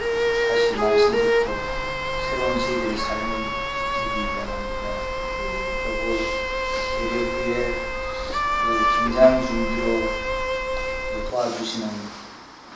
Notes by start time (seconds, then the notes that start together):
0.00 A#4
0.77 G#4
1.13 A#4
1.47 C5
2.97 C#5
4.46 C5
8.33 D5
9.10 C5